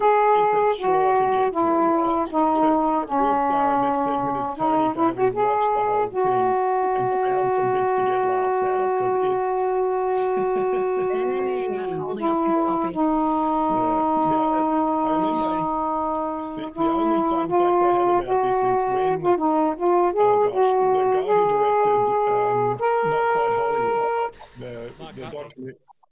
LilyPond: \new Staff \with { instrumentName = "saxophone" } { \time 4/4 \tempo 4 = 79 gis'4 fis'4 e'4 dis'4 | cis'2 dis'8 e'16 fis'16 gis'4 | fis'1~ | fis'1 |
e'4 dis'2.~ | dis'2 e'4 f'4 | fis'4~ fis'16 f'16 dis'8 f'8 gis'8 fis'4 | gis'2 ais'2 | }